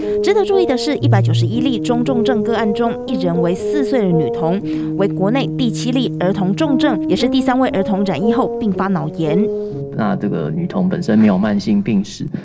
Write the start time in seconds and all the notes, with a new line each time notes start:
0.00 G#3
0.51 A#3
1.00 A#2
1.53 D#3
2.06 G#3
2.57 A#3
2.82 B3
3.07 C4
3.34 A#3
3.58 G#3
4.10 A#3
4.59 D#3
6.64 D#4
7.19 C4
7.70 C#4
8.21 A#3
8.73 F#3
9.24 G#3
9.71 C#3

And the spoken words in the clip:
值得注意的是，一百九十一例中重症个案中，一人为四岁的女童，为国内第七例儿童重症，也是第三位儿童染疫后并发脑炎。那这个女童本身没有慢性病史，